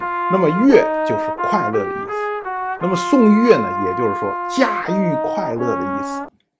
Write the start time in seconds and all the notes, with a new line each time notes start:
0.00 F4
0.71 D#4
1.38 F4
1.72 G4
2.07 G#4
2.44 F#4
2.80 F4
4.86 D#4
5.58 C#4